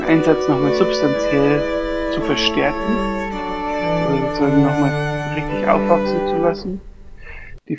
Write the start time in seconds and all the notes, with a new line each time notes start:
0.00 B3 F#4 B4 D5
0.57 A3
1.12 G#3 E4
2.20 A3 A4 C#5
2.79 G3
3.30 F#3 D4 D5
3.82 E3
4.40 D3 F#5
5.48 G3 B4
6.02 G4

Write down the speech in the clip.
Einsatz nochmal substanziell zu verstärken oder sozusagen nochmal richtig aufwachsen zu lassen. Die